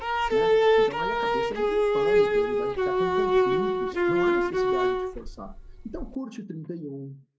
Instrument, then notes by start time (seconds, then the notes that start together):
violin
0.00 A#4
0.30 A4
0.91 A#4
1.55 G#4
2.76 F#4
3.93 F4
4.52 F#4